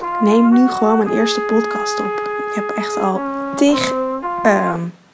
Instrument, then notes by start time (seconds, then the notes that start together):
trombone
0.00 F4
0.52 F#4
1.06 G#4
3.13 C#4
3.71 C4
4.22 F4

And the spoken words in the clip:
Ik neem nu gewoon mijn eerste podcast op. Ik heb echt al tig uh,